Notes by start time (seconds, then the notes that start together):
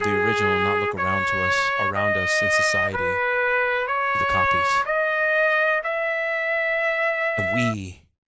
0.00 G#4
0.97 C#5
1.94 D#5
2.93 B4
3.87 C#5
4.85 D#5
5.83 E5